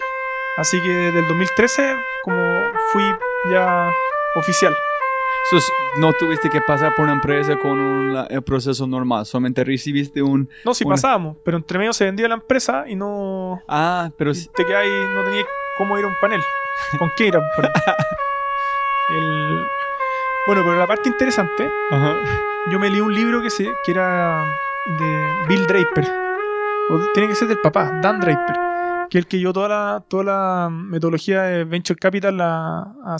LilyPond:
\new Staff \with { instrumentName = "trumpet" } { \time 4/4 \tempo 4 = 66 c''2~ c''8 ais'8 a'8 b'8 | c''8 d''4 c''4 b'8 a'4 | g'4 a'2.~ | a'1 |
b'4 cis''2 dis''4 | cis''2 c''4 gis'4~ | gis'2 cis''4. c''8 | ais'8 fis'8 gis'4. fis'8 f'4 | }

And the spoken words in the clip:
Así que desde el 2013, como fui ya oficial. So, no tuviste que pasar por una empresa con un el proceso normal, solamente recibiste un... No, sí pasábamos, pero entre medio se vendía la empresa y no. Ah, pero... y te quedabas ahí, no tenía cómo ir a un panel. ¿Con qué ir a un panel? El- Bueno, pero la parte interesante, Ajá. yo me leí un libro que, se, que era de Bill Draper. O tiene que ser del papá, Dan Draper. Que es el que llevó toda la, toda la metodología de Venture Capital a, a